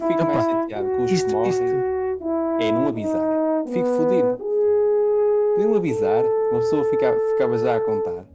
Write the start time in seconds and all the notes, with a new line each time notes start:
0.00 E4
0.75 F#4
2.20 E4
2.94 D#4
3.65 B3
4.39 G#4
5.86 A4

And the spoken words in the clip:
fico Epá, mais chateado com os Isto, que morrem isto, é não avisarem. Fico fodido. Podiam avisar, uma pessoa fica, ficava já a contar.